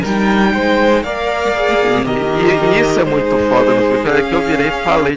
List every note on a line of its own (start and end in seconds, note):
0.00 0.54 G3
0.00 1.04 D#4
0.00 0.51 A#4
0.00 1.03 G5
0.53 1.03 G#3
0.53 1.03 C5
1.03 2.04 A#3
1.03 1.54 A#4
1.03 2.04 D5
1.03 2.04 F5
1.54 2.04 G#4
2.04 3.03 D#3
2.04 3.06 G4
2.04 3.06 A#4
2.04 3.04 D#5
3.03 4.05 G#3
3.03 4.08 D#4
3.03 5.10 G#4
3.03 4.06 C5
4.08 5.09 C#4
4.08 5.10 C#4
4.08 5.10 F5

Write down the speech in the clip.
isso. E, e, e, isso é muito foda no filme, que, que eu virei e falei,